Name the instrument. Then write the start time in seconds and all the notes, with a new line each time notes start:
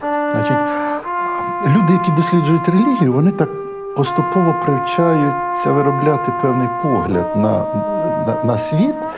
trombone
0.01 D4
1.03 F4
3.06 G4
4.04 F4
7.12 D#4